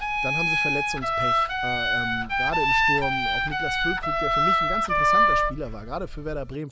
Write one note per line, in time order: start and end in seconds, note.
0.00 1.01 G#5
1.01 1.48 E5
1.48 2.24 F#5
2.29 2.52 G5
2.52 3.01 A5
3.01 3.50 G5
3.50 4.01 F#5
4.02 4.88 E5
4.88 5.51 D5